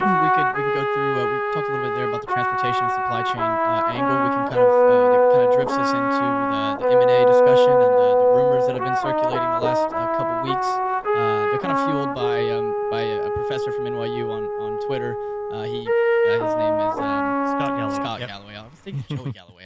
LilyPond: \new Staff \with { instrumentName = "trombone" } { \time 4/4 \tempo 4 = 106 fis'4 gis'2. | fis'2 e'4 cis'4 | b2 cis'2 | b2.~ b8 fis'8 |
dis'8 e'8 dis'8 e'4 fis'4 gis'8~ | gis'8 cis'4 gis'2~ gis'8~ | gis'1 | ais'4 dis'4 cis'2 | }